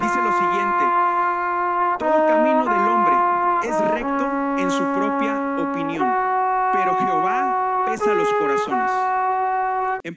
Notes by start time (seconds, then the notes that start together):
0.00 F4
2.00 D#4
2.66 F4
3.66 D#4
4.01 C#4
5.98 F#4
8.00 G#4
8.69 F#4